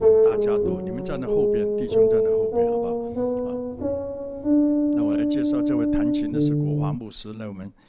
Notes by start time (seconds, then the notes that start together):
0.00 A3
0.32 G#3
0.64 F#3
1.24 G#3
1.91 A3
2.52 A#3
3.15 B3
3.81 C#4
4.43 D4
6.32 D3